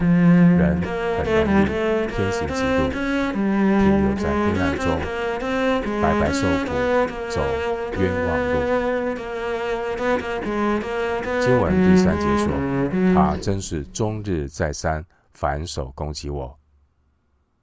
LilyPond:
\new Staff \with { instrumentName = "cello" } { \time 4/4 \tempo 4 = 144 f2 ais4 a8 g8 | a4 ais4 c'4 cis'4 | g2 gis4 cis'8 c'8 | ais4 c'4 gis4 cis'4 |
b4 ais2 b4~ | b2 ais2 | b8 ais8 gis4 ais4 b4 | fis4 gis4 cis4 fis4 | }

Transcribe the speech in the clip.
人很容易偏行己路，停留在黑暗中，白白受苦，走冤枉路。经文第三节说：“他真是终日再三反手攻击我。